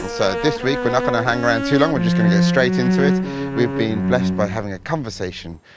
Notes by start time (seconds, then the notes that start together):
0.00 A#3
0.59 B3
1.30 C#4
1.94 F3
2.60 F#3
3.23 C#3
3.88 F#2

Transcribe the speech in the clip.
And so this week we're not going to hang around too long, we're just going to get straight into it. We've been blessed by having a conversation